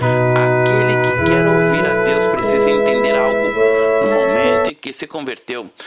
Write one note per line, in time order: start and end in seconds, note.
0.00 1.18 B2
0.00 1.17 D#4
0.00 1.17 F#4
0.00 2.35 B4
1.17 1.75 E3
1.17 4.10 E4
1.17 1.76 G#4
1.75 2.34 F#3
1.75 2.38 A4
2.35 3.53 G#3
2.35 3.54 B4
2.35 4.70 E5
3.53 4.41 A3
3.53 4.70 C#5
4.10 4.69 A4
4.42 4.70 B3